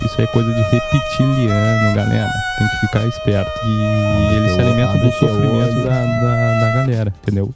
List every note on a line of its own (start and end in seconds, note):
0.00 1.48 D#5
1.48 1.97 E5
1.98 2.94 F#5
2.94 5.89 D#5
5.89 6.88 E5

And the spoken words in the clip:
Isso aí é coisa de reptiliano, galera. Tem que ficar esperto. E Abre eles se teu- alimentam abre do sofrimento da, da, da galera, entendeu?